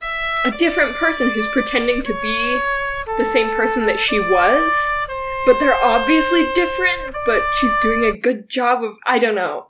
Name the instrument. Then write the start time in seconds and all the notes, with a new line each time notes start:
oboe
0.01 E5
0.51 D5
2.04 C#5
3.06 A4
4.07 D5
5.08 C5
7.12 D5